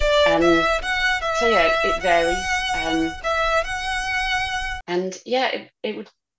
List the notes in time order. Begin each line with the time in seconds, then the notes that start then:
0.00 D5
0.41 E5
0.82 F#5
1.21 E5
2.00 F#5
3.23 E5
3.64 F#5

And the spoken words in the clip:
Um, so yeah, it varies. Um, and yeah, it, it would